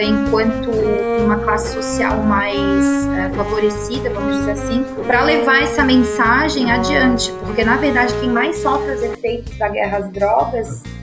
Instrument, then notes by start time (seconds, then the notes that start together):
double bass
0.00 C#4
0.37 C4
0.83 A#3
1.67 C4
2.50 C#4
3.34 G#3
4.16 C#4
4.56 C4
5.02 A#3
5.80 G#3
6.65 F#3
7.48 G#3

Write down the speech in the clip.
enquanto uma classe social mais uh, favorecida, vamos dizer assim, para levar essa mensagem adiante, porque na verdade quem mais sofre os efeitos da guerra às drogas